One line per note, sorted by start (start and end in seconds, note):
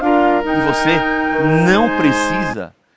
0.00 0.43 D4
0.00 0.43 F4
0.00 1.70 A#4
0.00 0.42 F5
0.43 2.54 D#4
0.43 1.29 D#4
0.43 1.72 G5
1.30 1.71 D#3
1.70 2.54 G#3
1.70 2.54 C5
1.70 2.54 G#5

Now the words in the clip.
E você não precisa